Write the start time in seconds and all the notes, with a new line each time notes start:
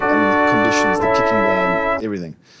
0.00 D4 F#4 A4 D5
1.00 C#4 E4 E5